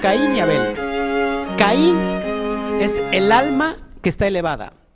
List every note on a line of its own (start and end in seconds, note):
0.00 0.74 G#3
0.00 0.73 D#4
0.00 0.75 C5
0.00 0.37 G#5
0.37 0.74 F#5
0.75 2.21 C#4
0.75 1.47 C#4
0.75 1.47 G#4
0.75 1.45 F5
1.45 2.21 F#3
1.45 2.20 A#4
1.45 2.91 D#5
2.21 2.95 G#3
2.21 2.92 C4
2.21 3.69 G#4
2.92 3.68 C#3
2.92 3.65 G#3
2.92 3.67 F5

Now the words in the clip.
Caín y Abel. Caín es el alma que está elevada,